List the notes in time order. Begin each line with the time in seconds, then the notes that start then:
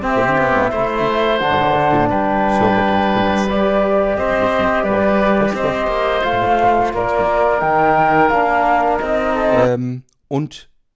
0.00 C4 G4 E5
0.38 B3
0.70 A3 E4 C5
1.38 D3 D4 F#5
2.09 G3 B4 G5
3.49 G4 D5
4.16 C4 C5 D#5
4.83 G3 B4 D5
5.54 C4 C5 D#5
5.87 A#3
6.23 A3 F4 F5
6.93 A#3 A#4 D5
7.60 D#3 D#4 G5
8.29 A#3 D4 F5
8.98 C4 D#4 D#5
9.34 A4